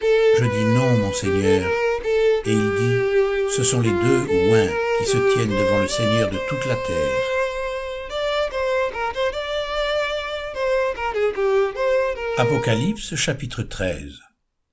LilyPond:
\new Staff \with { instrumentName = "violin" } { \time 4/4 \tempo 4 = 148 a'4 b'2 g'8 a'8 | ais'4 a'4 g'2~ | g'4. f'4 a'4 ais'8~ | ais'8 g'4 c''4 d''4 c''8~ |
c''1 | d''4 c''4 ais'8 c''8 d''4~ | d''2 c''4 ais'8 gis'8 | g'4 c''4 ais'2 | }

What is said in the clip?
Je dis non, mon Seigneur. Et il dit, ce sont les deux ouins qui se tiennent devant le Seigneur de toute la terre. Apocalypse chapitre 13